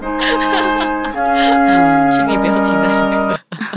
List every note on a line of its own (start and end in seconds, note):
0.00 1.13 G#3
0.00 1.12 D#4
0.00 1.13 C5
0.00 1.14 G#5
1.12 3.36 C#4
1.12 2.27 C#4
1.12 2.26 G#4
1.12 2.26 F5
2.26 3.36 G3
2.26 3.36 A#4
2.26 3.36 D#5